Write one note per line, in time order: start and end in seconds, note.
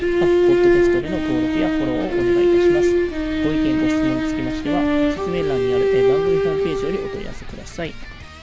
0.00 1.03 F4
1.04 2.08 D#4
2.09 3.10 F4
3.10 4.64 D#4
4.64 5.16 D4
5.16 7.23 G4